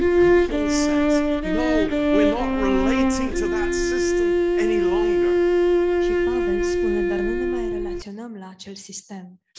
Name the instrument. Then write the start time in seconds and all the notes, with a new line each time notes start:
viola
0.00 F4
0.50 D4
1.42 D#4
1.89 D4
2.37 C4
3.32 F4